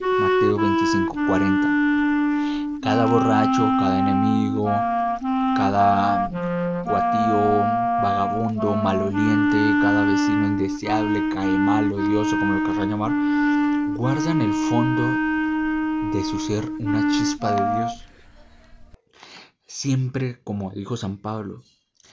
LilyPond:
\new Staff \with { instrumentName = "clarinet" } { \time 4/4 \tempo 4 = 107 fis'4 e'4 d'2~ | d'4 c'2.~ | c'16 ais4 c'4 ais4 f8.~ | f16 ais2. a8.~ |
a16 d'2. dis'8.~ | dis'16 d'4 dis'2 d'8.~ | d'4 dis'2.~ | dis'2 d'4 ais4 | }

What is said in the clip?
Mateo 25, 40. Cada borracho, cada enemigo, cada cuatío, vagabundo, maloliente, cada vecino indeseable, cae mal, odioso, como lo querrán llamar, guarda en el fondo de su ser una chispa de Dios. Siempre, como dijo San Pablo,